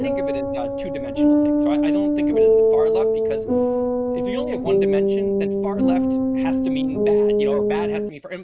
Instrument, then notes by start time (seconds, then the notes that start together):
tuba
0.00 C#4
1.15 D4
2.31 A3
3.48 B3
4.65 G3
5.77 C4
6.94 G#3